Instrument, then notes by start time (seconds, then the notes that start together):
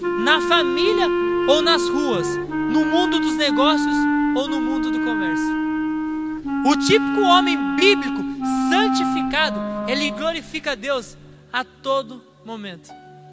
clarinet
0.00 F4
2.47 D#4
3.44 D4
4.43 D#4
6.43 C#4
8.37 C4
9.34 G#3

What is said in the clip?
na família ou nas ruas, no mundo dos negócios ou no mundo do comércio. O típico homem bíblico santificado, ele glorifica a Deus a todo momento,